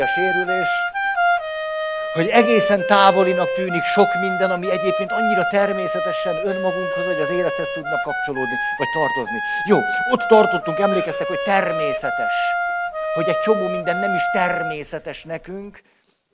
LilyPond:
\new Staff \with { instrumentName = "clarinet" } { \time 4/4 \tempo 4 = 130 g''4 f''4 g''8 f''8 dis''4~ | dis''4 d''4 c''2 | f''2 dis''4 f''4 | dis''2 cis''2~ |
cis''4 f''8 fis''8 gis''4 ais''4 | gis''4 fis''4 f''4 dis''4 | cis''4 dis''4 f''2 | dis''2 f''2 | }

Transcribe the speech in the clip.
a sérülés, hogy egészen távolinak tűnik sok minden, ami egyébként annyira természetesen önmagunkhoz, vagy az élethez tudnak kapcsolódni, vagy tartozni. Jó, ott tartottunk, emlékeztek, hogy természetes hogy egy csomó minden nem is természetes nekünk,